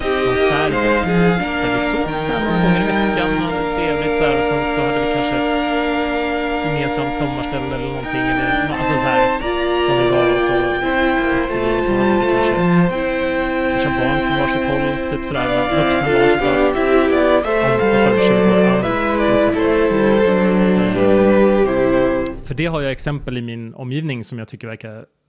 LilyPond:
<<
  \new Staff \with { instrumentName = "violin" } { \time 4/4 \tempo 4 = 86 dis''4 f''2 g''4~ | g''4 f''2.~ | f''2.~ f''8 g''8~ | g''8 a''4 ais''4 g''4.~ |
g''8 a''2 g''4.~ | g''2 f''2 | e''8 d''8 e''8 f''8 d''4 e''8 d''8 | c''2 b'4 c''4 | }
  \new Staff \with { instrumentName = "violin" } { \time 4/4 g'4 c''8 gis'8 ais'2~ | ais'1~ | ais'1~ | ais'8 c''4 d''2 c''8~ |
c''1~ | c''2 d''4 a'8 g'8~ | g'4 c''2 b'4 | a'2 g'2 | }
  \new Staff \with { instrumentName = "viola" } { \time 4/4 dis'2 d'4 dis'4~ | dis'4 d'2.~ | d'2.~ d'8 dis'8~ | dis'4. f'2 e'8~ |
e'8 f'2 e'4.~ | e'2 d'8 e'8 f'8 d'8 | e'4 a'2 e'4~ | e'4 d'2 e'4 | }
  \new Staff \with { instrumentName = "cello" } { \time 4/4 c'8 ais8 gis8 f8 ais4 dis8 f8 | g8 dis8 ais2.~ | ais2.~ ais8 dis'8 | d'8 c'4 ais2 c'8 |
ais8 a8 g8 a8 f8 c'4.~ | c'2 b8 c'8 d'8 b8 | c'8 b8 a8 g8 fis4 gis4 | a8 g8 fis4 g4 c4 | }
>>